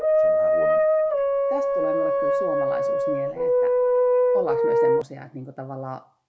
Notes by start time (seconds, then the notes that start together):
0.00 D#5
1.11 C#5
3.36 B4
4.46 A#4